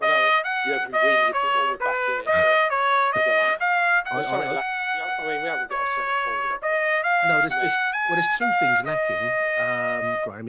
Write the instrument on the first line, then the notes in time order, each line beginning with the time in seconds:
trumpet
0.01 D#5
0.44 F#5
0.92 D#5
1.32 C#5
1.80 B4
2.26 D#5
2.70 C#5
3.12 D#5
3.60 F5
4.05 F#5
5.69 C#5
6.61 D#5
7.03 F5
7.50 F#5
7.93 G#5
8.40 F5
8.85 D#5